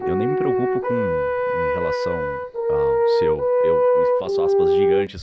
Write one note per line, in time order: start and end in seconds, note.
0.00 0.82 F#4
0.82 2.51 B4
2.54 3.38 A#4
3.38 4.23 B4
4.24 5.07 G4